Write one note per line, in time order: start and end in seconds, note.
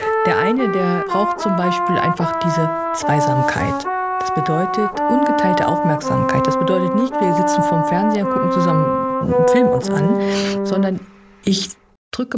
0.00 0.55 A4
0.58 1.09 G4
1.09 1.36 F4
1.38 1.62 E4
1.62 2.16 F4
2.21 3.00 E4
3.00 3.55 D4
3.57 3.84 C#4
3.84 4.93 F#4
4.95 6.01 D4
6.01 7.10 C4
7.10 8.19 D4
8.20 9.27 C4
9.27 9.81 B3
9.82 10.91 G3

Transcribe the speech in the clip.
der eine, der braucht zum Beispiel einfach diese Zweisamkeit. Das bedeutet ungeteilte Aufmerksamkeit. Das bedeutet nicht, wir sitzen vorm Fernseher, gucken zusammen einen Film uns an, sondern ich drücke